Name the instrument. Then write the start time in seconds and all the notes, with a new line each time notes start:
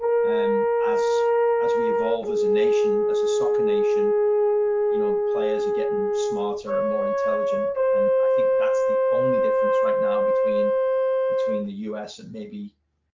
horn
0.00 A#4
2.22 G#4
6.65 C#5
7.75 C5